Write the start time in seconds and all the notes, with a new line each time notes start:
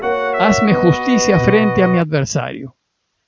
0.00 A#3 F#4 C#5 F#5
0.33 E5
0.67 B3 B4 D#5
1.39 B2